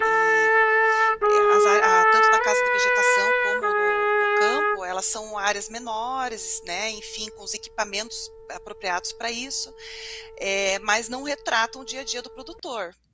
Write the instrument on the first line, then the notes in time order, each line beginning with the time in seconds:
trumpet
0.00 A4
1.21 G#4
1.81 A4
2.40 B4
3.62 G#4
4.78 A4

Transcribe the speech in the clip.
e é, as, a, tanto na casa de vegetação como no, no campo, elas são áreas menores, né, enfim, com os equipamentos apropriados para isso, é, mas não retratam o dia a dia do produtor.